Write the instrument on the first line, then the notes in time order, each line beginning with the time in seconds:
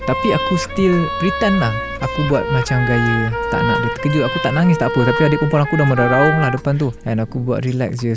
oboe
0.00 C5
0.68 C#5
1.99 C5
2.32 A#4
2.66 G#4
3.31 A#4
3.97 C5
4.62 A#4
5.63 G#4
5.95 G4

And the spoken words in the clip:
Tapi aku still pretend lah. Aku buat macam gaya Tak nak dia terkejut. Aku tak nangis tak apa. Tapi adik perempuan aku dah meraraung lah depan tu. And aku buat relax je.